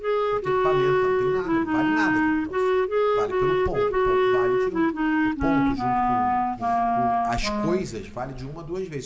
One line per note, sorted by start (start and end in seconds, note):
0.00 0.41 G#4
0.42 1.44 F#4
1.44 1.64 E4
1.64 2.46 D#4
2.49 2.87 F#4
2.87 3.27 G#4
3.27 3.69 F#4
3.70 3.90 G#4
3.90 4.71 F#4
4.71 4.91 E4
4.93 5.34 D#4
5.35 5.75 C#4
5.75 6.57 B3
6.58 7.40 A#3
7.40 7.81 G#3